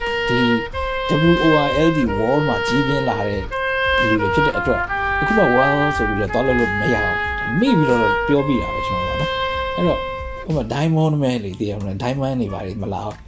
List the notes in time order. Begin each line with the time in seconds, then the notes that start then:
0.00 A#4
0.73 C5
2.07 A#4
3.51 C5
4.18 A#4
4.52 F4
4.88 G4
6.28 G#4
7.65 A#4
8.37 C5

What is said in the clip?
ဒီ WORLD wall မှာကြီးပြင်းလာတဲ့ လူတွေဖြစ်တဲ့အတွက် အခုမှ well ဆိုပြီးတော့သွားလို့လို့မရအောင် မိပြီးတော့ပြောပြတာပဲကျွန်တော်တို့ကနော်အဲ့တော့ ဥပမာ diamond မဲလေတည်ရမလား diamond နေပါလေမလား